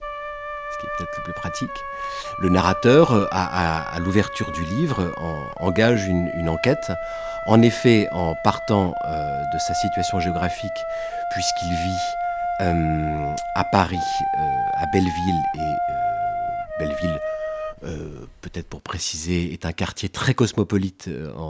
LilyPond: \new Staff \with { instrumentName = "flute" } { \time 4/4 \tempo 4 = 108 d''2. cis''4 | d''2 cis''2~ | cis''2 e''2~ | e''1 |
f''2. e''4 | f''1~ | f''4 g''2 gis''8 g''8 | f''2 dis''2 | }